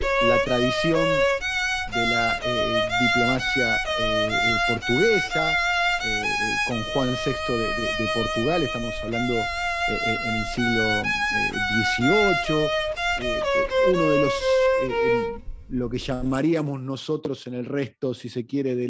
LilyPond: \new Staff \with { instrumentName = "violin" } { \time 4/4 \tempo 4 = 125 cis''4 dis''4 cis''4 fis''4 | f''4 dis''4 f''4 fis''4 | dis''4 f''4 fis''4 f''4~ | f''8 fis''8 gis''4 dis''2~ |
dis''2. f''4~ | f''2 fis''4 gis''4 | fis''4 f''4 dis''4 f''8 dis''8 | cis''8 c''8 cis''4 c''4 ais'4 | }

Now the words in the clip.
la tradición de la eh, diplomacia eh, eh, portuguesa, con Juan VI de, Portugal, estamos hablando en el siglo XVIII, uno de los, em, lo que llamaríamos nosotros en el resto, si se quiere, de